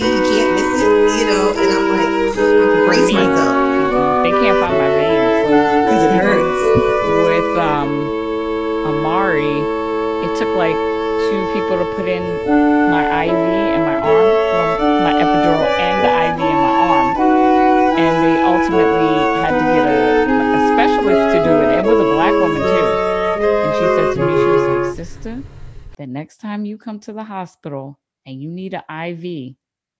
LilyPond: <<
  \new Staff \with { instrumentName = "flute" } { \time 4/4 \tempo 4 = 77 b'2 ais'4 b'4 | cis''4 d''4 e''4 fis''4 | d''2 cis''2~ | cis''1 |
fis''4 e''2 fis''4 | gis''4 a''4 fis''4 gis''4 | fis''2 gis''4 e''4 | cis''4 dis''2 cis''4 | }
  \new Staff \with { instrumentName = "violin" } { \time 4/4 fis'4 gis'4 ais'4 gis'4 | fis'4. b'8 a'2 | b'2 a'2~ | a'1~ |
a'2 cis''4 d''4~ | d''4 cis''4 b'2 | cis''4 b'8 a'8 gis'2 | cis''2 c''4 gis'4 | }
  \new Staff \with { instrumentName = "clarinet" } { \time 4/4 dis'2 e'4 dis'4 | cis'4 b8 g'8 fis'8 e'8 d'8 e'8 | fis'4 e'2.~ | e'1 |
d'4 e'4 a'2 | b'4 e'4 fis'4 e'4~ | e'4 dis'2 cis'8 dis'8 | e'4 a'4 gis'8 fis'8 f'4 | }
  \new Staff \with { instrumentName = "tuba" } { \time 4/4 b4 gis4 g4 gis4 | ais4 b4 cis'4 d'8 cis'8 | b8 a8 gis4 a2~ | a1 |
d'4 cis'4 a4 d'4 | cis'8 b8 cis'4 dis'4 e'4 | a4 b4 c'4 cis'8 b8 | a8 gis8 fis4 gis4 cis4 | }
>>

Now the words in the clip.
you can't miss it, you know. And I'm like, oh, I have to brace me, myself. They can't find my veins, so because it hurts. With um Amari, it took like two people to put in my IV in my arm, well, my epidural and the IV in my arm. and they ultimately had to get a a specialist to do it. And it was a black woman too. And she said to me, she was like, "Sister, the next time you come to the hospital and you need an IV,